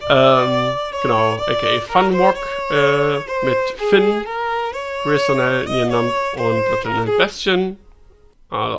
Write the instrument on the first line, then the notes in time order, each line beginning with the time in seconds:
violin
0.00 D5
0.92 C#5
1.37 D5
1.88 A#4
2.12 C5
2.35 C#5
3.27 C5
3.78 G#4
4.25 A#4
4.72 C#5
5.66 D#5
5.89 C#5
6.37 C5
6.84 A#4
7.06 G#4